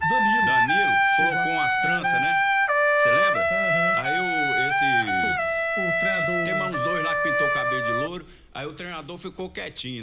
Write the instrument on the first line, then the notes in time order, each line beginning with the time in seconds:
trumpet
0.00 A5
0.67 G5
1.31 F#5
2.03 G5
2.68 D5
3.34 E5
4.04 F#5
4.70 G5
5.06 F#5
5.37 E5
6.73 D5